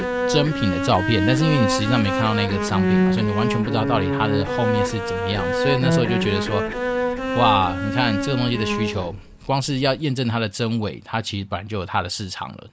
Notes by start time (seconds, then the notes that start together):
0.00 B3
0.48 C#4
0.95 D#4
1.39 C4
1.82 C#4
2.05 C4
2.26 A#3
2.51 G#3
2.71 F#3
3.19 G#3
3.66 C#3
4.46 B3
4.89 A#3
5.37 B3
5.81 E3
6.07 F#3
6.24 G#3
6.48 A3
6.72 B3
7.17 C4
7.63 C#4
8.53 G#3